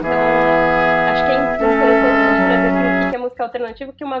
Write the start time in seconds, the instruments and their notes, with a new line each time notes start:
0.00 bassoon E3, clarinet B3, oboe G#4, flute E5
1.58 bassoon A3, clarinet C#4, oboe A4
1.99 bassoon G#3
2.37 bassoon F#3
2.73 oboe G#4